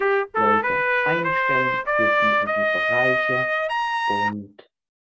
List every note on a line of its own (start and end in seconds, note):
0.00 0.28 G4
0.34 0.62 A4
0.62 1.23 B4
1.23 1.85 C5
1.86 2.46 D5
2.46 3.69 D#5
3.69 4.31 A#5